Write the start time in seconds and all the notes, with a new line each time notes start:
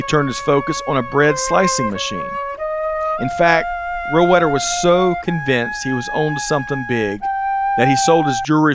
0.00 C#5
1.27 C5
1.93 C#5
2.57 D#5
3.17 F5
5.25 G#5
7.20 G5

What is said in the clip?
turned his focus on a bread slicing machine. In fact, Rohwedder was so convinced he was on to something big that he sold his jewelry